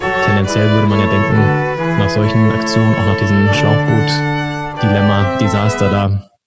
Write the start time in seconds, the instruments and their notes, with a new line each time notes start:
0.00 double bass F#3, saxophone F#4, oboe A4, violin C#5
0.44 double bass G#3, saxophone E4, oboe B4, violin D5
0.88 double bass A3, oboe A4, violin C#5
1.32 double bass D3, saxophone F#4, violin B4
1.76 double bass E3, saxophone E4, oboe G#4
2.19 double bass A3, oboe A4, violin C#5
3.42 saxophone D4, violin D5
3.54 double bass D3
3.85 violin F#5
4.76 double bass B3, oboe G4, violin D5
5.18 saxophone C4, double bass C4, violin E5
5.43 oboe A4
5.61 double bass G#3, saxophone B3, oboe B4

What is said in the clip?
tendenziell würde man ja denken, nach solchen Aktionen, auch nach diesem Schlauchboot-Dilemma, Desaster da,